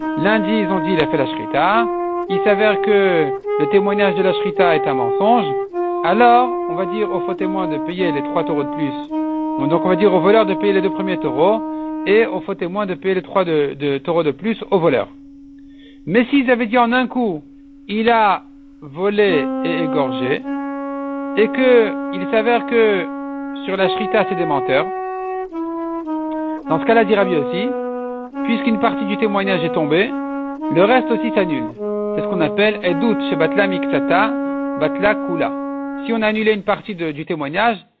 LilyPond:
\new Staff \with { instrumentName = "saxophone" } { \time 4/4 \tempo 4 = 53 dis'4. f'8 g'4 gis'4 | g'4 f'4. dis'8 d'4 | dis'2. cis'4~ | cis'1~ |
cis'4 c'4 cis'2~ | cis'4 fis'4. e'8 dis'8 cis'8 | b4 cis'4 b8 cis'8 dis'4 | gis4 cis'2. | }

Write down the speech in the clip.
Lundi, ils ont dit il a fait la shrita. Il s'avère que le témoignage de la shrita est un mensonge. Alors, on va dire au faux témoin de payer les trois taureaux de plus. Donc, on va dire au voleur de payer les deux premiers taureaux et au faux témoin de payer les trois de, taureaux de plus au voleur. Mais s'ils avaient dit en un coup, il a volé et égorgé, et que il s'avère que sur la shrita c'est des menteurs, dans ce cas-là, dit Rabbi aussi, puisqu'une partie du témoignage est tombée, le reste aussi s'annule. C'est ce qu'on appelle edut chez Batla Miksata, Batla Kula. Si on a annulé une partie du témoignage,